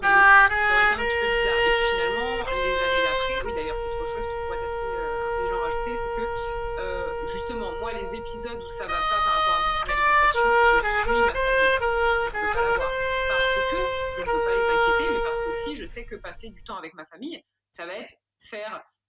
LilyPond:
\new Staff \with { instrumentName = "oboe" } { \time 4/4 \tempo 4 = 122 g'4 gis'4 ais'2~ | ais'4 c''2 ais'4~ | ais'1~ | ais'1~ |
ais'2 dis''2 | d''4 ais'4 gis'8 ais'8 c''4 | ais'4 gis'8 ais'8 c''2~ | c''4 ais'2. | }